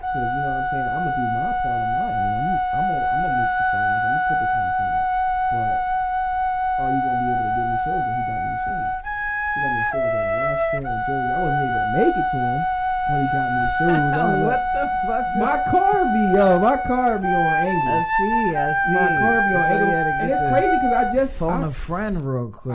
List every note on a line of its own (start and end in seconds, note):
0.00 9.04 F#5
9.04 9.91 G#5
9.91 10.80 E5
10.83 17.21 F#5
17.21 17.64 G5
17.64 18.53 A5
18.53 20.29 G5
20.29 21.17 F#5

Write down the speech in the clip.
Because you know what I'm saying, I'm gonna do my part on my end. I'm, I'm, gonna, I'm gonna make the songs. I'm gonna put the content out. But are you gonna be able to get me shows? And he got me the shows. He got me a show like that at Washington and Jersey. I wasn't able to make it to him, but he got me like, what the fuck? my car be yo, my car be on angle. I see. I see. My car be on That's angle, and it's crazy because I just Phone I, a friend real quick.